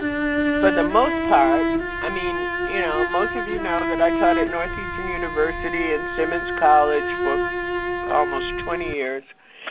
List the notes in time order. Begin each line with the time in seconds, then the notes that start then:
0.00 D4
0.89 E4
1.79 F4
3.57 E4
4.47 F4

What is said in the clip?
for the most part, I mean, you know, most of you know that I taught at Northeastern University and Simmons College for almost 20 years.